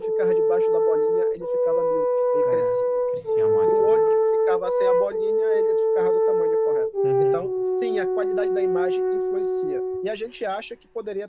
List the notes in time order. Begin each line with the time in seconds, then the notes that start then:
0.00 A4
1.40 B4
3.24 A4
4.62 B4
5.11 A4
6.93 G4
7.40 F#4